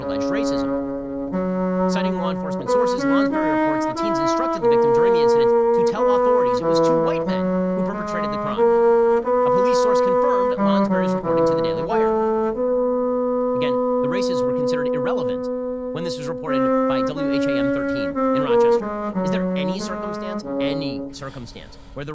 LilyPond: \new Staff \with { instrumentName = "bassoon" } { \time 4/4 \tempo 4 = 91 cis2 fis2 | b8 cis'8 dis'4 e'4 ais4~ | ais4 b4 e4 fis4 | gis4 ais4 b2 |
g8 fis8 e4 a4 b4~ | b1~ | b4 c'4 cis'4. c'8 | ais8 gis8 fis4 gis4 cis4 | }